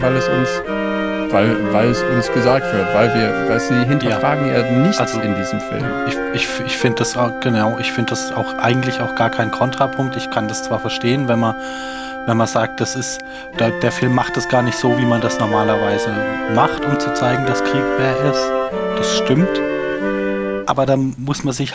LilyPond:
<<
  \new Staff \with { instrumentName = "clarinet" } { \time 4/4 \tempo 4 = 93 c''4 dis''4 c''2 | f''2 e''2~ | e''4 f''8 g''2~ g''8~ | g''1~ |
g''1~ | g''4 a''2. | g''2 f''2 | e''4 d''4 c''4 b'4 | }
  \new Staff \with { instrumentName = "clarinet" } { \time 4/4 gis'4 ais'4. gis'4 ais'8 | c''4 ais'4 c''2~ | c''4 gis'8 ais'8 c''2~ | c''1~ |
c''1~ | c''2. d''4~ | d''4 c''8 ais'8 a'4 g'4~ | g'4 a'4 g'8 fis'8 g'4 | }
  \new Staff \with { instrumentName = "cello" } { \time 4/4 f'4 dis'2 f'8 g'8 | gis'4 g'8 f'8 g'2~ | g'4 f'4 e'2~ | e'1~ |
e'1~ | e'4 f'2.~ | f'4 e'4 f'4 d'4 | c'4 a4 d'2 | }
  \new Staff \with { instrumentName = "bassoon" } { \time 4/4 f4 g4 gis8 g8 f8 e8 | f4 cis'4 c'2~ | c'4 cis'4 c'8 ais8 c'4~ | c'1~ |
c'1~ | c'4 f4 f'8 e'8 d'8 c'8 | ais4 c'4 d'4 b4 | c'4 fis4 d4 g4 | }
>>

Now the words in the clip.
weil es uns weil, weil es uns gesagt wird, weil wir, weil sie hinterfragen ja, ja nichts also, in diesem Film. Ja. Ich, ich, ich finde das auch, genau, ich finde das auch eigentlich auch gar kein Kontrapunkt. Ich kann das zwar verstehen, wenn man, wenn man sagt, das ist, der, der Film macht das gar nicht so, wie man das normalerweise macht, um zu zeigen, dass Krieg bär ist. Das stimmt. Aber dann muss man sich